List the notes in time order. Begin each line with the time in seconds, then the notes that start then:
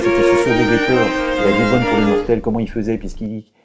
0.00 A#3 F4 A#4 C#5
0.45 D#4 G5
0.67 D4
0.92 C4 C5
1.14 A#3
1.35 G#3 F5
1.79 A#3 D4 A#4
2.04 G#4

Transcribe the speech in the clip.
C'était se sauver des peurs et la vie bonne pour les mortels. Comment ils faisaient? Puisqu'ils